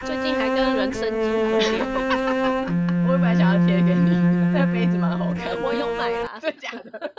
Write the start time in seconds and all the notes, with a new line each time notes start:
0.01 C4
0.93 A3
1.79 C4
2.67 F3
5.37 A#3